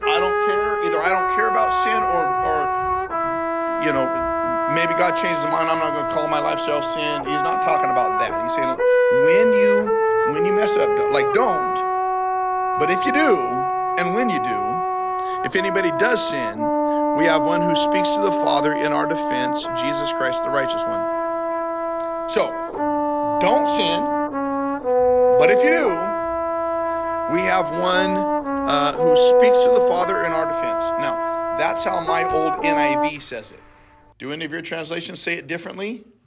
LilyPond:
\new Staff \with { instrumentName = "trombone" } { \time 4/4 \tempo 4 = 58 gis'4 fis'2 e'4~ | e'2. fis'4 | e'8 b'4 a'8 gis'4 fis'4~ | fis'2. e'4 |
d'2. e'4~ | e'2 d'4. cis'8 | b4 e'2 d'8 cis'8 | b4 e'2 fis'8 d'8 | }